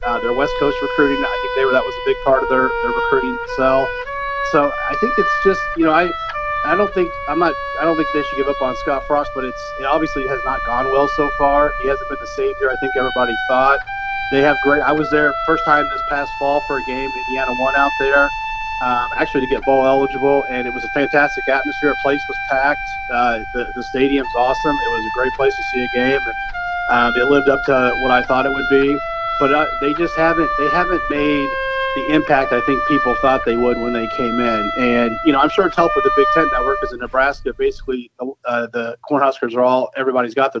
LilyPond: \new Staff \with { instrumentName = "oboe" } { \time 4/4 \tempo 4 = 52 b'2 ais'4 b'8 cis''8 | d''4 e''8 d''8 cis''2 | d''2. fis''4 | g''4 e''4 a''2~ |
a''4 g''2.~ | g''4 a''4 g''4 f''4 | g''8 f''8 e''4 d''4 c''4 | d''4 e''2 d''4 | }